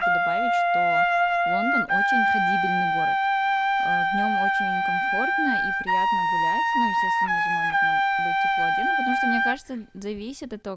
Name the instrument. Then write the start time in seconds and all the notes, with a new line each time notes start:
trumpet
0.00 F5
1.88 G5
5.86 A#5
7.27 G#5
7.71 G5